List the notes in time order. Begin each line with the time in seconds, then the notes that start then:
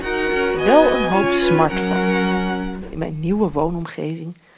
0.00 D#4 F#4 A#4 F#5
0.32 C#4
0.54 B3 D#5 G#5
1.12 C#4 F4 C#5
1.41 B4
1.67 F#3 C#4 A#4 F#5